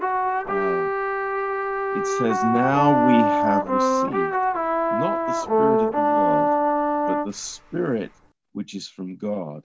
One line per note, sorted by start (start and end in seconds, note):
0.00 0.45 F#4
0.47 2.28 G4
2.28 2.73 F#4
2.74 3.65 D4
3.65 4.11 C4
4.12 4.32 G4
4.32 4.55 F#4
4.55 5.45 E4
5.48 5.92 A3
5.92 7.29 D4